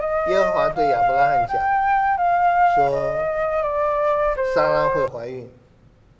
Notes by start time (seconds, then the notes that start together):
0.00 D#5
0.75 F5
1.48 G5
2.17 F5
2.91 D#5
3.62 D5
4.36 C5